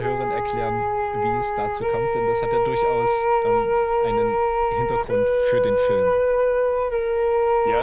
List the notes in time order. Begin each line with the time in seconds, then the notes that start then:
0.00 G#4
1.81 A#4
5.08 B4
6.91 A#4